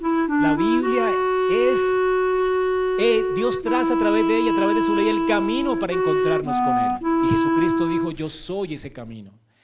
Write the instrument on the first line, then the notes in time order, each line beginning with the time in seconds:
clarinet
0.00 E4
0.28 D4
0.56 E4
0.81 F#4
3.63 E4
5.88 F#4
6.42 B3
7.00 E4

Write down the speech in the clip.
La Biblia es, eh, Dios traza a través de ella, a través de su ley, el camino para encontrarnos con Él. Y Jesucristo dijo, yo soy ese camino.